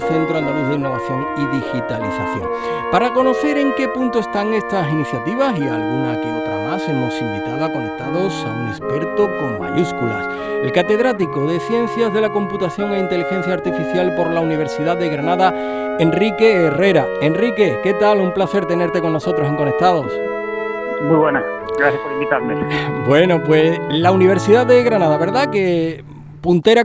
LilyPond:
<<
  \new Staff \with { instrumentName = "trumpet" } { \time 4/4 \tempo 4 = 75 f''4 ais'4. c''8 cis''4 | dis''4 d''2 g''4~ | g''2. dis''4 | f''4 dis''4 cis''2 |
f''4 gis''4 fis''2 | f''4 dis''2 cis''4 | dis''4 e''4. d''8 cis''4 | b'2 a'2 | }
  \new Staff \with { instrumentName = "horn" } { \time 4/4 f'2~ f'8 a'8 ais'4 | c''4 ais'2.~ | ais'2. gis'4~ | gis'1 |
cis''4 dis''4 cis''4 dis''4~ | dis''8 cis''4. c''4 gis'4 | a'4 b'8 a'8 b'4 a'4~ | a'4 gis'4 e'4 fis'4 | }
  \new Staff \with { instrumentName = "trombone" } { \time 4/4 cis'8 dis'8 f'4 dis'4 f'4 | fis'8 f'2~ f'8 dis'4~ | dis'2 cis'4 c'4 | cis'4. c'8 f'2 |
gis'2 ais'4 gis'4~ | gis'4 ais'4 gis'4 e'4 | fis'4 e'2. | fis'4 e'8 d'8 cis'4 d'4 | }
  \new Staff \with { instrumentName = "tuba" } { \time 4/4 ais8 c'8 cis'8 dis'8 cis'8 c'8 ais4 | a4 ais2 dis'4~ | dis'2 dis4 gis8 fis8 | f8 fis8 gis4 cis2 |
cis'4 c'4 ais4 c'4 | cis'4 fis4 gis4 cis'4 | a4 gis2 a4 | d4 e4 a,4 d4 | }
>>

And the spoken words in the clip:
centro andaluz de innovación y digitalización. Para conocer en qué punto están estas iniciativas y alguna que otra más, hemos invitado a conectados a un experto con mayúsculas el catedrático de Ciencias de la Computación e Inteligencia Artificial por la Universidad de Granada, Enrique Herrera. Enrique, ¿qué tal? Un placer tenerte con nosotros en Conectados. Muy buena. Gracias por invitarme. Bueno, pues la Universidad de Granada, ¿verdad? Que puntera